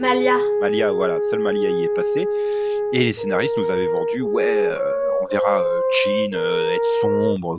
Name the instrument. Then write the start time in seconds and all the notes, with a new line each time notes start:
horn
0.00 G#4
3.17 A#4
4.20 G#4
4.74 C#5
5.28 C5
6.31 A#4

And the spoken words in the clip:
Malia. Malia, voilà, seule Malia y est passée. Et les scénaristes nous avaient vendu, ouais, euh, on verra euh, Chin euh, être sombre,